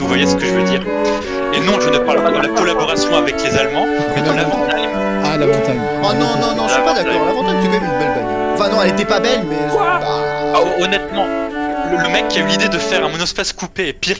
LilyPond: <<
  \new Staff \with { instrumentName = "flute" } { \time 4/4 \tempo 4 = 146 fis'8 gis'8 ais'4 b'4 cis''4 | d''4 e''4 cis''4 d''4 | e''4 fis''2. | e''2 fis''2 |
g''4 a''2 g''4 | fis''4 e''2 fis''4~ | fis''2. e''4 | fis''2 e''2 | }
  \new Staff \with { instrumentName = "violin" } { \time 4/4 cis'4 fis'4 gis'4 fis'4~ | fis'4 e'2 d'4 | a'2. b'4~ | b'4 a'2. |
b'4 a'4 d''8 cis''8 b'4 | fis'4 b'4 a'2~ | a'1~ | a'4 b'2 a'8 g'8 | }
  \new Staff \with { instrumentName = "horn" } { \time 4/4 ais8 b8 cis'4 d'4 cis'4 | b2 a8 a'8 g'8 f'8 | e'8 cis'8 d'2.~ | d'4 cis'4 d'2~ |
d'4 e'4 a'4 d'4~ | d'2 cis'4 d'4~ | d'2. e'4 | d'2. cis'4 | }
  \new Staff \with { instrumentName = "cello" } { \time 4/4 fis,4 fis4 gis4 ais4 | b4 gis4 a4 b4 | cis'8 a8 d'4 cis'4 b8 a8 | g4 a4 d4 cis'4 |
b4 cis'4 fis4 b4 | a4 g4 a4 d4~ | d2 d'4 cis'4 | d'8 cis'8 b8 a8 g4 a4 | }
>>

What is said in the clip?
vous voyez ce que je veux dire. Et non, je ne parle pas de la collaboration avec les Allemands, mais de l'Avantime. Ah, l'Avantime. Oh J'en non, non, non, je suis pas d'accord. L'Avantime, c'est quand même une belle bagnole. Enfin, non, elle était pas belle, mais. Quoi Bah, Ah, honnêtement, le, le mec qui a eu l'idée de faire un monospace coupé est pire